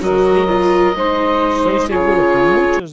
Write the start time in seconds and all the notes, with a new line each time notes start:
0.00 F#3 F#4 A#4 D#5
0.47 F4
0.95 G#3 D#4 C5
1.88 C#3 F4 G#4 C#5